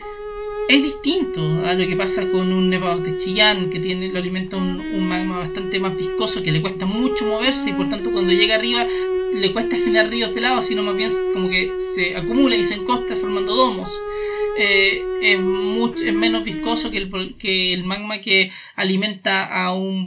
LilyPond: \new Staff \with { instrumentName = "viola" } { \time 4/4 \tempo 4 = 113 gis'2 fis'2~ | fis'1~ | fis'8 cis'8 dis'4 fis'2~ | fis'4 gis'4 cis'4 f'4 |
fis'2 f'4 fis'4~ | fis'2. f'4 | fis'2 gis'2 | fis'2 e'4 dis'4 | }